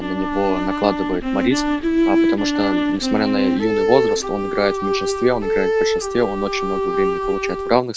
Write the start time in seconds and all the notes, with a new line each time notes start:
0.00 D4
1.22 C4
1.50 D4
1.82 E4
2.38 D4
3.01 C4
3.59 A4
4.22 G4
5.41 A4
6.01 G4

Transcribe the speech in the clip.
на него накладывает Марис, а, потому что, несмотря на юный возраст, он играет в меньшинстве, он играет в большинстве, он очень много времени получает в равных